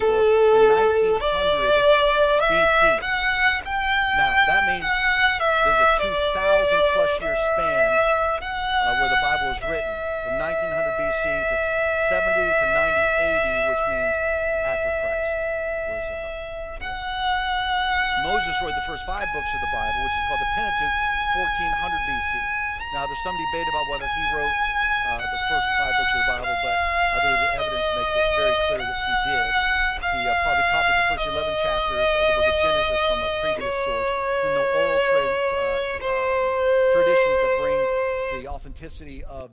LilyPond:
\new Staff \with { instrumentName = "violin" } { \time 4/4 \tempo 4 = 50 a'4 d''4 e''8 fis''8 g''4 | fis''8 e''8 d''4 e''4 fis''4 | e''1~ | e''2 fis''2 |
gis''2. ais''4 | gis''4 fis''4 f''4 dis''4 | fis''4 f''4 dis''2 | cis''2 c''2 | }